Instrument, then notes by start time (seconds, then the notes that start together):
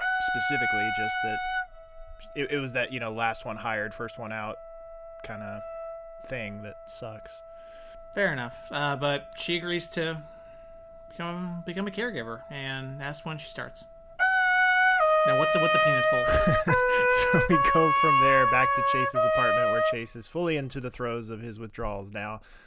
trumpet
0.00 F#5
1.66 E5
14.19 F#5
15.00 D#5
16.67 B4
17.50 C#5
19.14 D#5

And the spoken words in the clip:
specifically. Just that it, it was that you know last one hired, first one out kind of thing that sucks. Fair enough. Uh, but she agrees to become become a caregiver and that's when she starts. Now, what's it with the penis bowl? so we go from there back to Chase's apartment where Chase is fully into the throes of his withdrawals now.